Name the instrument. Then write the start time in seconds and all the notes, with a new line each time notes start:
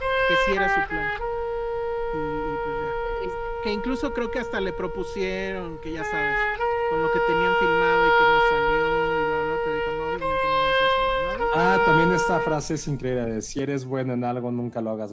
oboe
0.00 C5
0.55 G4
0.89 G#4
1.19 A#4
5.98 G#4
6.58 A#4
10.20 C5
11.39 A#4